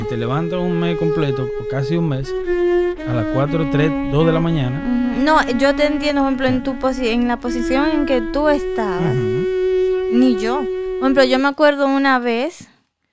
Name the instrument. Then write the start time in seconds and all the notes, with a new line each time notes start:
viola
0.00 G#4
2.23 F#4
2.44 F4
2.98 D#4
3.45 C#4
4.19 C4
4.47 C#4
7.44 E4
8.43 F#4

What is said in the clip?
y te levantas un mes completo o casi un mes a las 4, 3, 2 de la mañana. No, yo te entiendo, por ejemplo, en tu posi- en la posición en que tú estabas, ni yo. Por ejemplo, yo me acuerdo una vez